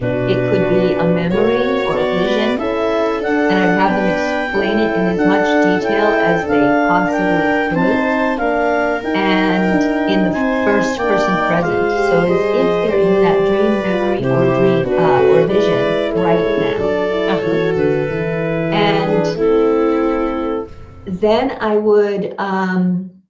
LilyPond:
<<
  \new Staff \with { instrumentName = "clarinet" } { \time 4/4 \tempo 4 = 93 b'2 cis''4 d''4 | e''4 fis''4 g''2 | fis''4 g''4 f''4 g''4 | a''4 f''4 g''2 |
gis''4 g''4 f''4 dis''4 | d''2 c''4 b'4 | d''4 cis''4 d''4 cis''8 b'8~ | b'2 a'2 | }
  \new Staff \with { instrumentName = "viola" } { \time 4/4 fis'2 cis''4. b'8 | a'2 b'4 a'4~ | a'2. ais'4 | c''4 ais'2. |
c''4 d''4 c''2~ | c''4 b'4 g'4 fis'4 | b'4 a'2.~ | a'4 gis'4 e'2 | }
  \new Staff \with { instrumentName = "horn" } { \time 4/4 d'2 fis'2 | e'4 d'2 e'4 | d'4 e'4 d'2 | dis'4 d'4 dis'2~ |
dis'4 d'8 dis'8 f'8 g'8 gis'4 | g'4. f'8 e'4 d'8 cis'8 | e'2 d'8 e'8 fis'4 | e'4. d'8 c'2 | }
  \new Staff \with { instrumentName = "tuba" } { \time 4/4 b,4 b4 ais4 b4 | cis'4 d'4 b4 cis'4 | d'4 cis'4 d'2 | c'4 ais4 dis'4 d'4 |
c'4 ais4 gis4 g8 f8 | g2 c4 b8 a8 | gis4 a8 gis8 fis4 e8 d8 | e2 a2 | }
>>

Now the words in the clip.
it could be a memory or a vision, and I'd have them explain it in as much detail as they possibly could, and in the first person present, so as if they're in that dream, memory, or dream uh, or vision right now. Uh-huh. And then I would, um,